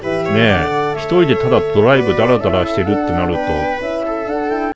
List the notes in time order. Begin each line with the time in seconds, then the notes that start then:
0.00 E3 G4 B4 E5
0.25 C#5
0.46 D3 A4 D5 F#5
0.93 A3 C#5 E5
1.89 B3 F#4 B4 D5
2.35 C#4 E4 A4 E5
2.84 D4 F#5
3.32 B3 B4 G5
3.79 C#4 E4 E5
4.05 A4
4.25 D4 F#5
4.49 E4 G5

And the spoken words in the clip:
ね、一人でただドライブダラダラしてるってなると、